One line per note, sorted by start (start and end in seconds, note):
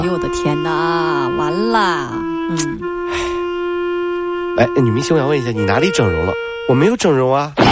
0.00 2.07 F4
2.07 2.76 E4
2.78 5.54 F4
5.54 6.92 A#4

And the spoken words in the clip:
哎呦我的天哪，完了，嗯，哎，哎，女明星，我想问一下，你哪里整容了？我没有整容啊，